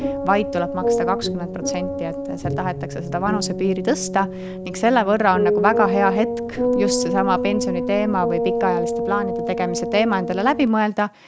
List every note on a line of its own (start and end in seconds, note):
0.00 0.81 C#4
0.81 1.22 A#3
1.23 1.61 F#3
1.61 2.43 C#4
2.44 3.25 C#3
3.25 5.31 F#3
5.32 5.70 G#3
5.70 6.52 A#3
6.56 8.19 B3
8.19 10.66 A#3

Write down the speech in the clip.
vaid tuleb maksta kakskümmend protsenti, et seal tahetakse seda vanusepiiri tõsta. ning selle võrra on nagu väga hea hetk just seesama pensioni teema või pikaajaliste plaanide tegemise teema endale läbi mõelda.